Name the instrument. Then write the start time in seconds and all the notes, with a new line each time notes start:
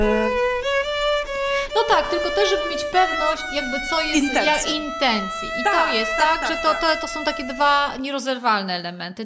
violin
0.02 B4
0.62 C#5
0.82 D5
1.26 C#5
1.69 D5
2.93 E5
3.36 F#5
4.22 G5
4.62 E5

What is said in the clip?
y, No tak, tylko też, żeby mieć pewność, jakby co jest Intencji. jak intencji. I Tak, to jest tak, tak, tak, że to, tak. to, to są takie dwa nierozerwalne elementy.